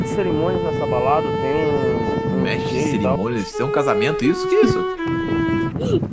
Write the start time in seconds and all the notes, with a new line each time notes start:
0.00 A4
3.52 G#4
4.23 F#4
4.97 E4